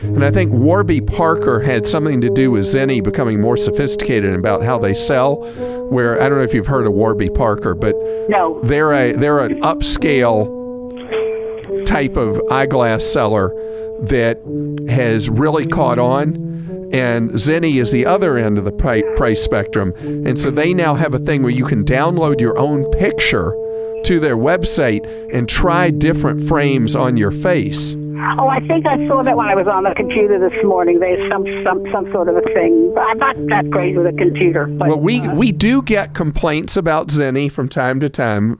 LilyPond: \new Staff \with { instrumentName = "tuba" } { \time 4/4 \tempo 4 = 54 gis,4 gis4 g4 gis4 | ais4 b8 a8 gis4 a4 | d'4 b4 a8 g8 a4~ | a4 d4 e4 fis4 |
gis4 a4 d2 | a2. d4~ | d2 d'8 cis'8 b8 a8 | g4 a4 d2 | }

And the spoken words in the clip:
And I think Warby Parker had something to do with Zenni becoming more sophisticated about how they sell. Where I don't know if you've heard of Warby Parker, but No. they're a they're an upscale type of eyeglass seller that has really caught on. And Zenni is the other end of the price spectrum. And so they now have a thing where you can download your own picture to their website and try different frames on your face. Oh, I think I saw that when I was on the computer this morning. There's some some some sort of a thing. I'm not that great with a computer. But, well, we uh, we do get complaints about Zenni from time to time.